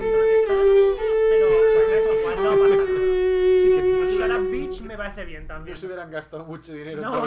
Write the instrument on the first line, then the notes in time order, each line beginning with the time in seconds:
viola
0.00 A4
0.46 G4
0.97 A4
2.37 G4
2.84 F#4